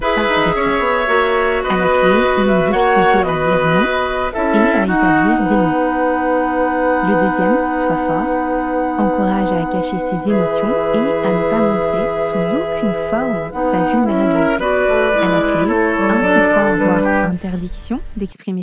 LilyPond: <<
  \new Staff \with { instrumentName = "flute" } { \time 4/4 \tempo 4 = 111 e''2. dis''4~ | dis''8 e''8 fis''4 dis''2 | e''4 fis''2.~ | fis''1~ |
fis''2. e''4~ | e''1~ | e''4 fis''4 e''4 d''4~ | d''4 cis''4 d''4 b'4 | }
  \new Staff \with { instrumentName = "oboe" } { \time 4/4 b'4 cis''2 b'4~ | b'4 cis''4 b'2 | a'4 fis'4 b'2~ | b'1~ |
b'1~ | b'1~ | b'2~ b'8 ais'8 b'4~ | b'4 a'2~ a'8 g'8 | }
  \new Staff \with { instrumentName = "clarinet" } { \time 4/4 gis'2 fis'2~ | fis'1 | e'4 dis'2.~ | dis'1~ |
dis'2. gis'4~ | gis'1~ | gis'4 dis'4 e'4 fis'4 | e'2 d'2 | }
  \new Staff \with { instrumentName = "bassoon" } { \time 4/4 e'8 dis'8 cis'8 b8 ais4 b4~ | b4 ais4 b2 | cis'4 dis'4 b2~ | b1~ |
b2. e4~ | e1~ | e4 b4 cis'4 b8 a8 | gis4 a8 g8 fis8 d8 g4 | }
>>